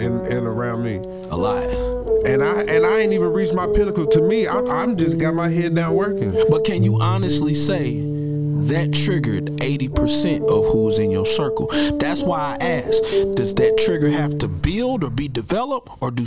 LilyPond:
\new Staff \with { instrumentName = "tuba" } { \time 4/4 \tempo 4 = 133 fis2. b4~ | b8 a8 gis4 a2 | gis4 a4 b4 e4~ | e4 g4 a4 a,4 |
d1~ | d2 d'4 a4~ | a2 d'4 cis'4 | b8 a8 g4 a4 d4 | }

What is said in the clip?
and, and around me? A lot. And I and I ain't even reached my pinnacle. To me, I, I'm just got my head down working. But can you honestly say that triggered 80% of who's in your circle? That's why I asked, does that trigger have to build or be developed or do